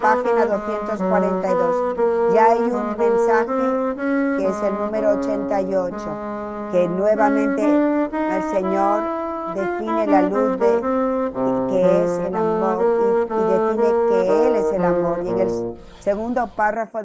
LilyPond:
\new Staff \with { instrumentName = "bassoon" } { \time 4/4 \tempo 4 = 122 b8 ais8 gis4 fis4 b4 | ais4. gis8 ais4 c'4 | cis'4 gis4 cis2 | gis2~ gis8 cis'4 d'8~ |
d'8 dis'4 e'2 f'8 | e'8 d'8 c'8 ais8 c'4 c4 | f4 a4 ais4 a4 | ais4 dis4 f4 ais,4 | }